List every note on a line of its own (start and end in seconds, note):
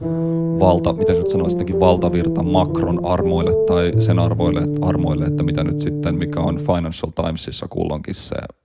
0.00 0.97 E3
0.97 1.21 A3
1.21 1.45 G3
1.45 1.70 F3
1.71 1.95 G3
1.96 2.18 F3
2.18 2.43 E3
2.43 2.67 D3
2.68 2.91 E3
2.91 3.15 F3
3.19 3.39 G3
3.39 3.88 A3
3.92 4.37 A2
4.37 6.69 D3